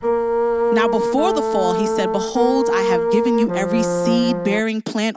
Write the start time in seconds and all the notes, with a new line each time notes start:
0.02 A#3
1.15 A3
2.34 A#3
3.47 F3